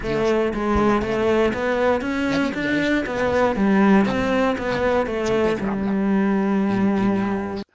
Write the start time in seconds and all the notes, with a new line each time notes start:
0.02 A3
0.54 G#3
1.01 A3
1.53 B3
2.01 C#4
2.54 D4
3.06 B3
3.55 G3
4.05 C4
4.58 B3
5.06 A3
5.60 G3